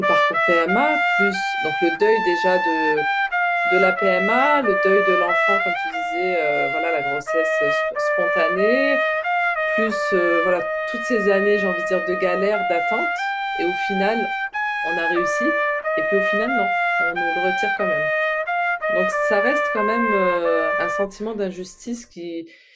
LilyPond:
\new Staff \with { instrumentName = "trumpet" } { \time 4/4 \tempo 4 = 91 d''8 e''8 f''4 g''4 a''4~ | a''8 g''8 f''4 e''4 d''4 | e''8 f''16 g''16 f''2 dis''4 | d''4 dis''4 f''8 dis''8 d''4 |
dis''2. f''4 | g''2 gis''4 d''4 | dis''4 f''4 g''4 dis''4 | f''8 dis''8 d''4 c''4 d''4 | }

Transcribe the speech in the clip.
le parcours PMA, plus donc le deuil déjà de de la PMA, le deuil de l'enfant, comme tu disais, euh, voilà la grossesse spontanée, plus voilà toutes ces années, j'ai envie de dire, de galère, d'attente, et au final, on a réussi, et puis au final, non, on nous le retire quand même. Donc ça reste quand même euh, un sentiment d'injustice qui